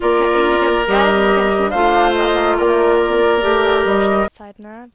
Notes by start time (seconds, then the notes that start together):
0.00 A#3 F4 A#4 D5
0.86 G3 G4 D#5
1.70 A3 F4 C5 F5
2.14 D#5
2.57 A#3 A#4 D5
3.41 A3 G4
3.84 G3 D#5